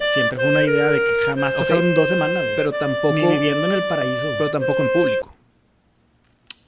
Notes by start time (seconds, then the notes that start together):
0.00 D5
0.36 C5
0.66 A#4
1.35 C5
2.71 D5
4.57 C5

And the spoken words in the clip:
siempre fue una idea de que jamás pasaron dos semanas, güey. Pero tampoco. Ni viviendo en el paraíso, Pero tampoco en público.